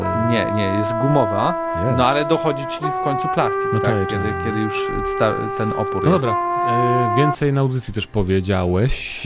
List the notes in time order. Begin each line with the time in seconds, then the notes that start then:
0.00 E4
2.81 F#4
3.39 G4
6.23 F4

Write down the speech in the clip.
Nie, nie, jest gumowa, Jest. no ale dochodzi ci w końcu plastik, No tak? kiedy, kiedy już sta, ten opór No jest. dobra, y, więcej na audycji też powiedziałeś.